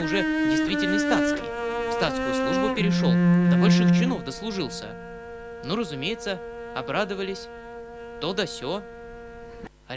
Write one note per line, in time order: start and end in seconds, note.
0.00 0.69 D#4
0.69 1.38 D4
1.38 2.06 A#3
2.06 2.75 C4
2.77 4.11 F3
4.11 9.63 A#3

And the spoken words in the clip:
уже действительный статский. В статскую службу перешел, до больших чинов дослужился. Ну, разумеется, обрадовались. То да сё. А